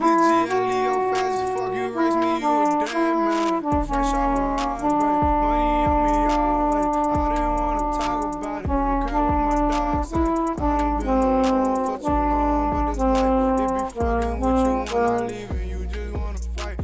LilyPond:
\new Staff \with { instrumentName = "saxophone" } { \time 4/4 \tempo 4 = 125 e'4 fis'2. | e'4 d'4 e'4. d'8 | cis'2 d'2~ | d'1~ |
d'2 cis'4 d'4~ | d'4 e'4 d'4 c'4~ | c'4 d'2 c'4~ | c'4 ais4 c'4 ais4 | }